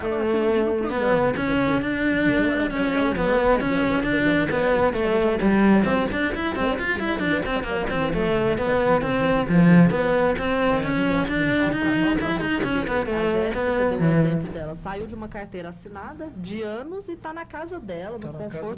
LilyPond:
\new Staff \with { instrumentName = "cello" } { \time 4/4 \tempo 4 = 133 a2 b4 cis'4 | d'2 cis'4 b4 | cis'4 d'4 b4 a4 | g4 c'8 d'8 e'8 c'8 f'8 e'8 |
d'8 c'8 ais8 c'8 a4 b4 | c'4 f4 b4 c'4 | cis'4 d'4 dis'4 e'8 dis'8 | cis'8 b8 a4 b4 e4 | }